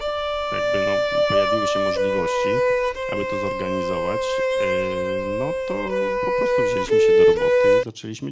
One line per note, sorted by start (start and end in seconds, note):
0.00 1.95 D5
1.95 2.94 B4
2.94 5.89 C5
5.89 6.88 B4
6.89 7.36 A4
7.36 7.83 B4